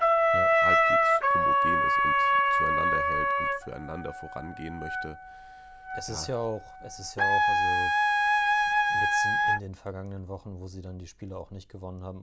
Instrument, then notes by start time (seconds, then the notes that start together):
trumpet
0.00 E5
1.21 C#5
3.60 F#5
7.17 G#5